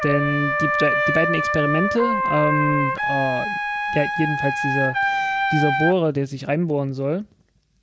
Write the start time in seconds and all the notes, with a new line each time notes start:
0.00 D5
1.98 C5
2.97 G#5
4.94 G5